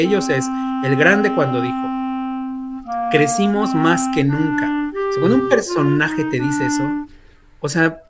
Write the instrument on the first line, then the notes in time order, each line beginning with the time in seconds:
clarinet
0.00 C4
2.83 A#3
3.53 C4
4.25 D4
4.92 G4
5.65 F4
6.01 D#4
6.35 D4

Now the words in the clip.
ellos es el grande cuando dijo, crecimos más que nunca. O cuando un personaje te dice eso, o sea,